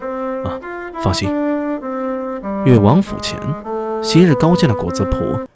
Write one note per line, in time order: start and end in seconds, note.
0.00 0.60 C4
0.61 0.91 F4
0.93 1.22 E4
1.22 1.80 D4
1.80 2.41 C4
2.42 3.02 G3
3.05 3.63 G#3
3.63 4.23 A3
4.27 4.85 B3
4.85 5.46 C4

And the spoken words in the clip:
啊，放心。越王府前，昔日高见的果子铺。